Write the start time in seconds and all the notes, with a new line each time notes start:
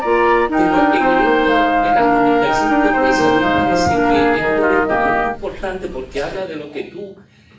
0.00 A#3 F4 D5 A#5
0.48 D#4 A#4 G5
0.74 D4
0.99 C4 C5
1.24 A#3
1.47 G#3 F5
1.95 A#3 D4 A#4
2.44 D#4 G5
2.69 D4
2.92 C4 C5
3.17 A#3
3.40 G#3 F5
3.68 F3
3.88 A#3 D4 A#4
4.13 G#4
4.36 D#3 D#4 D#5
4.61 F4
4.87 A#3 G4